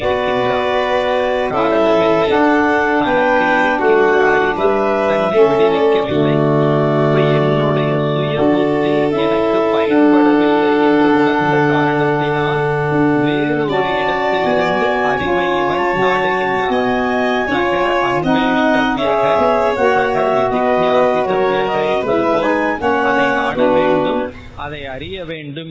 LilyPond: <<
  \new Staff \with { instrumentName = "clarinet" } { \time 4/4 \tempo 4 = 79 d''2 e''4 fis''4 | g''4 fis''4 e''4. d''8~ | d''1 | e''4 fis''2.~ |
fis''2 a''4 gis''4~ | gis''8. a''4~ a''16 gis''2 | fis''4 e''4 fis''8 e''8 dis''4 | cis''8 dis''8 e''8 gis''8 fis''4 b'4 | }
  \new Staff \with { instrumentName = "violin" } { \time 4/4 b'2 a'2 | b'4 fis'4 b'4 a'4 | fis'2. a'4~ | a'1~ |
a'2 d''2 | cis''2 dis''4 cis''4 | dis''4 cis''2 b'4 | ais'4 b'4 cis''4 fis'4 | }
  \new Staff \with { instrumentName = "saxophone" } { \time 4/4 fis'2 e'4 d'4~ | d'2. cis'4 | a2. fis'4 | e'4 d'2.~ |
d'2 fis'2 | f'4 fis'2 f'4 | dis'4 gis'4 fis'2~ | fis'4 e'8 dis'8 cis'4 d'4 | }
  \new Staff \with { instrumentName = "tuba" } { \time 4/4 b2 cis'4 d'4 | b4 a4 g4 a4 | d2. d'4 | cis'4 d'2 d4~ |
d4 d'4 cis'4 b4 | cis'4 fis4 b4 cis'4 | c'4 cis'8 b8 ais4 b4 | fis4 gis4 ais4 b4 | }
>>